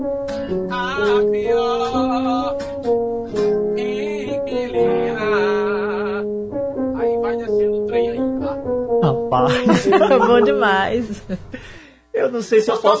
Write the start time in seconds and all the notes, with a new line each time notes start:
0.00 C#4
0.48 F#3
0.96 G#3
1.44 A#3
1.93 C4
2.38 C#4
2.83 A#3
3.31 G#3
4.26 C#4
4.51 B3
4.73 A#3
5.19 G#3
6.51 C#4
6.76 C4
6.98 A#3
7.45 G#3
7.91 A#3
8.16 C4
8.40 C#4
8.65 B3
8.87 A#3
9.35 B3
9.83 G3
10.31 G#3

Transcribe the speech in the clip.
a pior inquilina. Aí vai descendo o trem aí, tá? Rapaz, Bom demais. eu não sei se eu Só posso.